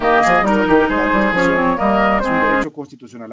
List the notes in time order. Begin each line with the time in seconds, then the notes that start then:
0.00 D#3 A#3 G4 D#5
0.22 F3 G#4
0.41 G3 D#4 A#4
0.67 D#3 G4
0.88 G#3 G#4 C5
1.12 G3
1.32 F3 C#4 C#5
1.55 C4
1.75 G3 A#3 A#4 D#5
2.19 G#3 C4 G#4 C5
2.47 C#4